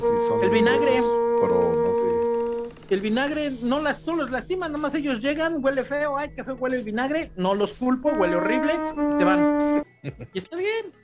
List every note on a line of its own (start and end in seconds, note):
0.00 2.68 A#3
2.68 8.04 D#3
8.04 8.93 D#4
8.95 9.83 D4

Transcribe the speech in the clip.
Si son. El vinagre. Pero no sé. El vinagre no, las, no los lastima, nomás ellos llegan, huele feo, ay, qué feo huele el vinagre, no los culpo, huele horrible, y se van. y está bien.